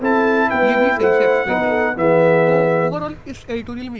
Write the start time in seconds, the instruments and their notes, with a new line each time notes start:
0.00 tuba C4, trombone E4, horn A4, trumpet A5
0.49 tuba B3, horn B4, trumpet G5
0.96 tuba A3, horn C5, trumpet F#5
1.47 tuba B3, trombone D#4, horn B4
1.68 horn A4
1.95 tuba E3, trombone B3, horn G#4, trumpet E5